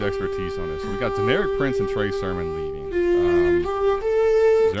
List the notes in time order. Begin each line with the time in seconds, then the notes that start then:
0.00 G4
2.91 F4
3.64 G4
4.01 A4